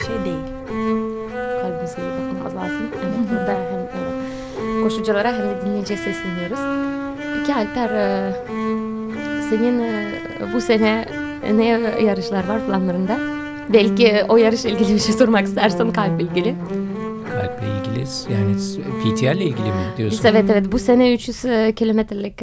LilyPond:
\new Staff \with { instrumentName = "double bass" } { \time 4/4 \tempo 4 = 92 c'4 a4 b4 c'4 | d'8 c'8 b4 c'4 a4 | b4 e'4 cis'4 d'4 | b4 a4 d'4 e'4 |
f'8 e'8 d'8 c'8 ais4 c'4 | d'4 g4 c'8 ais8 a8 g8 | f8 e8 f8 g8 a8 b8 c'4 | g4 a4 fis4 g4 | }